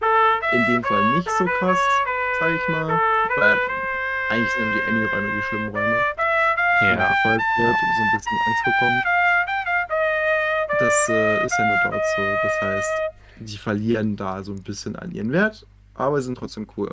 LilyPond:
\new Staff \with { instrumentName = "trumpet" } { \time 4/4 \tempo 4 = 146 a'4 e''4 cis''4 a'8 b'8 | cis''4 b'2 a'4 | b'4 c''2.~ | c''2 d''4 e''4 |
f''4 g''4 a''2 | ais''4 g''4 f''4 g''8 f''8 | dis''2 d''4 dis''4 | f''4 dis''2. | }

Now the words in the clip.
in dem Fall nicht so krass, sage ich mal. Weil eigentlich sind nur die Emmy-Räume die schlimmen Räume, wo man Ja, verfolgt wird und so ein bisschen Angst bekommt. Das äh, ist ja nur dort so. Das heißt, die verlieren da so ein bisschen an ihren Wert, aber sind trotzdem cool.